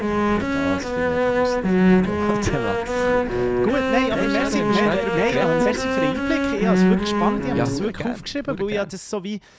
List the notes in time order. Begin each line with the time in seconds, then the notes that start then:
0.00 G#3
0.40 C#4
0.82 B3
1.63 F#3
2.04 G#3
2.49 A#3
2.86 B3
3.28 B2
3.70 C4
4.13 C#4
4.51 G#3
4.92 A#3
5.33 B3
5.76 C4
6.16 C#4
6.60 F#3
6.98 G#3
7.39 C#3